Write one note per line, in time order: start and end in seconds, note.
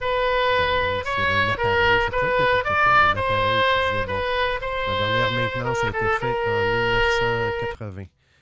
0.00 1.05 B4
1.05 1.57 C#5
1.57 2.10 A#4
2.11 2.64 B4
2.64 3.15 D5
3.15 4.07 C5
4.07 4.60 B4
4.61 5.64 C5
5.64 5.90 A#4
5.93 6.19 A4
6.20 7.75 A#4